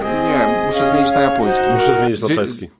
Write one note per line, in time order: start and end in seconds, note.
0.00 0.71 C4
0.00 1.38 G#4
0.00 1.04 D#5
0.00 0.71 G#5
0.71 1.39 C#4
0.71 1.41 F5
1.06 1.41 C#5
1.39 2.07 D#4
1.39 2.08 F#4
1.39 1.76 C5
1.39 2.08 F#5
1.76 2.08 A#4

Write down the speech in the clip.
nie, muszę zmienić na japoński. Muszę zmienić na czeski.